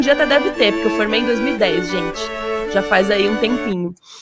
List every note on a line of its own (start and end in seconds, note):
0.00 0.53 B3
0.00 0.55 D4
0.00 0.56 D5
0.00 0.53 G5
0.53 1.07 A3
0.53 1.06 E4
0.53 1.08 C#5
0.53 1.06 A5
1.06 1.32 B3
1.06 1.32 D4
1.06 1.57 B4
1.06 1.59 G5
1.32 1.58 C#4
1.32 1.59 E4
1.57 2.13 D4
1.57 1.86 F#4
1.57 1.84 A4
1.57 2.12 F#5
1.88 2.15 G4
1.88 2.13 B4
2.13 2.65 A3
2.13 3.18 A4
2.13 2.66 C#5
2.13 2.67 E5
2.65 2.91 D4
2.65 3.45 D5
2.65 3.73 F#5
2.95 3.20 C#4
3.18 3.44 B3
3.18 3.71 D4
3.44 3.71 A3
3.44 3.72 C#5